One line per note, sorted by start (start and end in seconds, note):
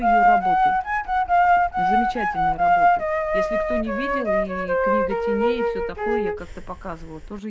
0.00 0.40 F5
0.40 0.82 F#5
0.84 1.05 G#5
1.05 1.26 F#5
1.27 1.70 F5
1.71 2.14 F#5
2.15 2.34 G#5
2.34 2.55 F#5
2.57 2.99 F5
2.99 3.84 D#5
3.85 4.24 C#5
4.24 4.46 D#5
4.47 4.67 C#5
4.67 5.09 C5
5.09 5.94 A#4
5.96 6.39 G#4